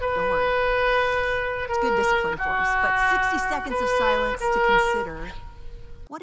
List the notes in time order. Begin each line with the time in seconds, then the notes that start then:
0.00 B4
1.68 A#4
2.38 F#4
3.69 B4
4.40 A#4